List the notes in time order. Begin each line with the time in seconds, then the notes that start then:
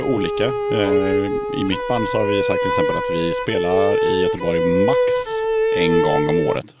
0.00 G#4
1.70 B4
3.49 A4
4.39 B4
5.25 A4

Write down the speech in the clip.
olika. Eh, I mitt band så har vi sagt till exempel att vi spelar i Göteborg max en gång om året.